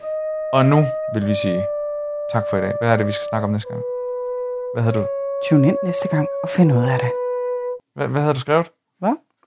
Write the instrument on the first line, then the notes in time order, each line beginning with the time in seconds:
horn
0.00 D#5
1.20 D5
3.63 B4
4.82 C#5
6.58 B4